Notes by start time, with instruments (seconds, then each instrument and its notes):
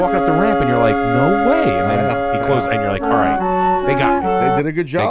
0.00 bassoon C#4, clarinet G#4, oboe C#5, flute F5
2.99 bassoon A3, clarinet C#4, flute F#5
3.17 bassoon G#3
3.36 bassoon F#3, clarinet F#4, flute A5
3.81 bassoon C#4, flute G#5
4.00 clarinet F4
4.20 bassoon F#3, clarinet A4, flute F#5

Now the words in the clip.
walking up the ramp, and you're like, "No way!" And I then know, he I closed, know. and you're like, "All right, they got me." They did a good job.